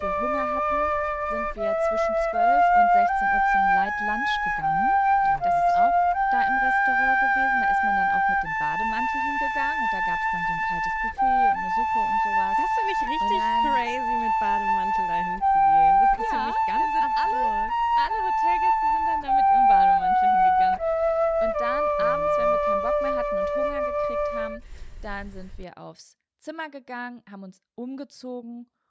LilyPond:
\new Staff \with { instrumentName = "flute" } { \time 4/4 \tempo 4 = 78 d''2 e''4 f''4 | g''4 gis''4 g''4 f''4 | g''2. a''4~ | a''2~ a''8 g''8 a''4~ |
a''4 ais''4 a''2 | g''4 a''2 ais''8 a''8~ | a''4 g''4 fis''4 e''4 | d''1 | }